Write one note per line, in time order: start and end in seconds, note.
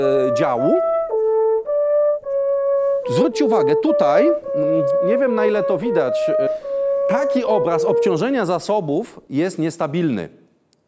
0.00 0.55 D5
0.56 1.10 E5
1.10 1.65 A4
1.65 2.20 D5
2.22 3.03 C#5
3.03 3.30 B4
3.31 3.86 A4
3.86 4.41 D5
4.42 5.24 C#5
5.24 5.52 B4
5.52 5.80 C#5
5.82 6.05 A#4
6.05 6.60 D#5
6.61 7.43 C#5
7.43 7.69 B4
7.69 8.24 A#4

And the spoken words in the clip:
e, działu, zwróćcie uwagę, tutaj, mm, nie wiem na ile to widać, e, taki obraz obciążenia zasobów jest niestabilny.